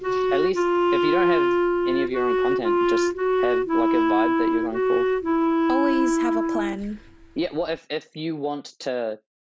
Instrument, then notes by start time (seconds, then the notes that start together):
clarinet
0.00 F#4
0.53 F4
2.11 F#4
2.61 F4
3.14 F#4
3.65 E4
4.70 F#4
5.21 E4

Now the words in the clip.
at least if you don't have any of your own content, just have like a vibe that you're going for. Always have a plan. Yeah, well, if if you want to